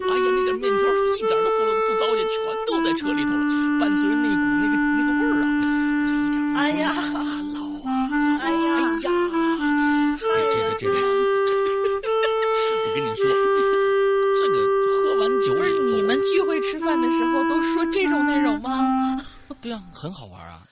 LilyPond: \new Staff \with { instrumentName = "clarinet" } { \time 4/4 \tempo 4 = 100 fis'4 g'4 a'2~ | a'8 e'8 d'2.~ | d'1~ | d'4 c'8 d'8 e'4 f'8 e'8 |
d'4 a'4 g'2 | a'2 g'2~ | g'1 | e'2 d'4 c'4 | }